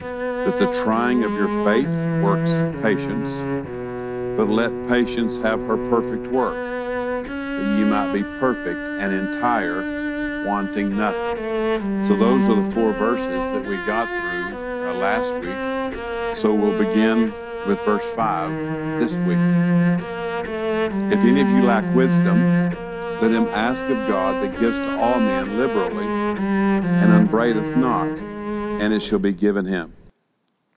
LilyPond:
\new Staff \with { instrumentName = "cello" } { \time 4/4 \tempo 4 = 66 b4 gis4 e4 cis4 | b,2. b4 | cis'4 d'2. | ais8 a8 g4 c'4 f'4 |
b4 c'8 ais8 a4 ais4 | dis4 f4 ais8 a8 g4 | f4 ais4 c'4 cis'8 c'8 | ais8 gis8 g8 f8 dis4 gis4 | }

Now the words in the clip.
that the trying of your faith works patience. But let patience have her perfect work, that you might be perfect and entire, wanting nothing. So, those are the four verses that we got through uh, last week. So, we'll begin with verse 5 this week. If any of you lack wisdom, let him ask of God that gives to all men liberally and upbraideth not, and it shall be given him.